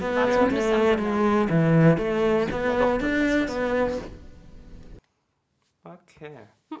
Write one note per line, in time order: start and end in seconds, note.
0.00 0.50 B3
0.50 0.98 A3
0.98 1.48 G#3
1.50 1.97 E3
1.97 2.47 A3
2.50 3.00 B3
3.00 3.48 D4
3.48 3.98 B3